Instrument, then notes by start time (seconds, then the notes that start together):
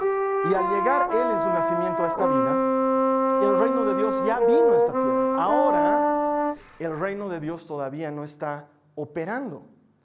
trombone
0.00 G4
0.55 F4
1.09 E4
2.19 C4
4.36 A#3
4.90 C4
5.47 D4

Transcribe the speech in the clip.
Y al llegar Él en su nacimiento a esta vida, el reino de Dios ya vino a esta tierra. Ahora el reino de Dios todavía no está operando.